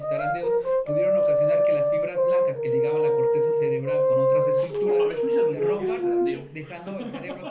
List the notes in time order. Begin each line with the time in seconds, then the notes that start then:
0.00 D#5
0.19 F5
0.42 A#4
0.64 C5
0.86 D5
2.14 C5
2.55 A#4
3.83 C5
4.70 G#4
5.14 A#4
5.56 G#4
5.80 F#4
5.98 F4